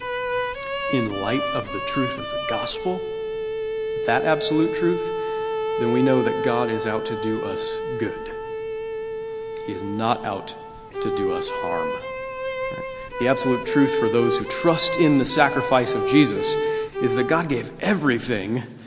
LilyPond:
\new Staff \with { instrumentName = "violin" } { \time 4/4 \tempo 4 = 110 b'4 cis''4 d''4 cis''4 | d''4 a'2.~ | a'1~ | a'1~ |
a'1 | g'4 b'4 c''2 | b'4 a'4 g'8 c''4. | b'4 g'4 a'4 g'4 | }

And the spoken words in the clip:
in light of the truth of the gospel, that absolute truth, then we know that God is out to do us good. He is not out to do us harm. The absolute truth for those who trust in the sacrifice of Jesus is that God gave everything